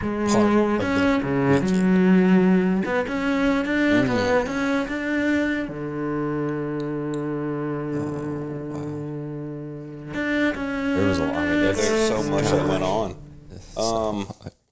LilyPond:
\new Staff \with { instrumentName = "cello" } { \time 4/4 \tempo 4 = 148 gis2 cis'4 cis4 | fis2. b8 cis'8~ | cis'4 d'4 b4 cis'4 | d'2 d2~ |
d1~ | d1~ | d4 d'4 cis'2 | d'4 a4 d2 | }